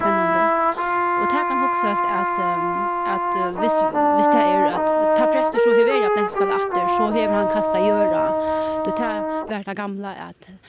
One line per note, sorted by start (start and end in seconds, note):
0.00 0.76 E4
0.76 3.53 F4
3.57 3.93 D#4
3.93 4.72 D4
4.76 5.53 D#4
5.53 5.90 A#4
5.90 6.30 G#4
6.35 6.70 G4
6.70 7.09 F4
7.09 9.46 D#4